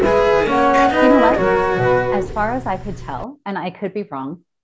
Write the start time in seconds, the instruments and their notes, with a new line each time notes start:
0.00 double bass G#3, cello G#4, saxophone B4, flute E5
0.45 double bass A#3, cello C#4, saxophone C#5, flute F#5
0.90 double bass B3, cello D#4, saxophone B4, flute D#5
1.10 cello E4
1.34 double bass F#3, cello F#4, saxophone A#4, flute C#5
1.77 double bass B2, saxophone B4, flute B4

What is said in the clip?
the you know what as far as i could tell and i could be wrong